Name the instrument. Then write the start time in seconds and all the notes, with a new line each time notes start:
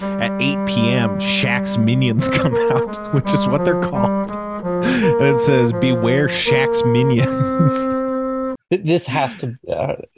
bassoon
0.00 G3
2.19 C4
2.50 A#3
2.85 G#3
3.24 G3
3.55 F3
3.92 G3
4.27 G#3
4.61 F3
5.01 A#3
5.69 F3
6.44 A#3
7.16 C4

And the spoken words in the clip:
At 8 p.m., Shaq's minions come out, which is what they're called. And it says, Beware Shaq's minions. This has to uh,